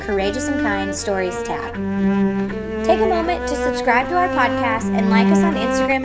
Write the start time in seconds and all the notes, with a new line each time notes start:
0.00 G4
0.22 D4
0.98 A#3
1.73 G3
2.50 A3
3.24 B3
4.02 C4
4.80 G3
5.53 C4